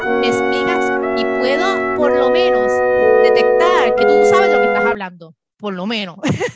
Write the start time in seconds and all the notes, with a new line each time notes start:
0.00 A#3 C#4 F#4 F#5
1.02 E5
1.98 B3 D#5
2.99 A3
3.96 G#3 G#4 F5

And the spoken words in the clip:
me explicas y puedo por lo menos detectar que tú sabes lo que estás hablando, por lo menos.